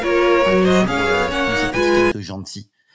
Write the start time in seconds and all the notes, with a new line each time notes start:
0.00 A#3 F4 A#4 C#5
0.45 F#3 F#4
0.62 C5 D#5
0.85 C#4 G#4 C#5 F5
1.10 B3
1.28 A#3 C#4 F#5
1.52 D#4
1.72 G#3 F4 B4 G#5